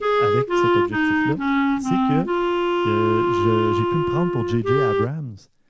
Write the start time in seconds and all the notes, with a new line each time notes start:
0.00 G#4
0.47 F4
0.89 D#4
1.36 C#4
1.81 C4
2.25 F4
4.62 G4